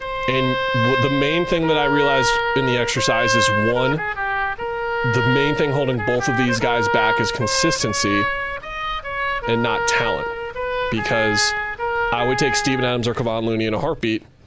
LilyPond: \new Staff \with { instrumentName = "oboe" } { \time 4/4 \tempo 4 = 148 c''1 | ais'2.~ ais'16 c''8.~ | c''4~ c''16 ais'8 gis'8 g'4 ais'8.~ | ais'2~ ais'8. gis'8 g'8. |
c''16 ais'2 c''4 cis''8.~ | cis''4~ cis''16 dis''4 cis''4 ais'8.~ | ais'2 b'4 gis'4~ | gis'4 ais'4 gis'2 | }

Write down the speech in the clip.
and the main thing that I realized in the exercise is one. The main thing holding both of these guys back is consistency and not talent because I would take Steven Adams or Kevon Looney in a heartbeat